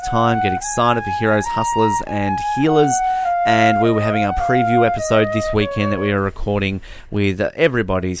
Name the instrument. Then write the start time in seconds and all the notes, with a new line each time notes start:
flute
0.00 F#5
0.60 G#5
1.43 A#5
2.06 G#5
2.65 F#5
3.24 F5
3.83 D#5
4.12 F5
4.27 F#5
4.39 F5
4.97 D#5
5.58 C#5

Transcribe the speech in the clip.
time. Get excited for Heroes, Hustlers, and Healers and we were having our preview episode this weekend that we are recording with everybody's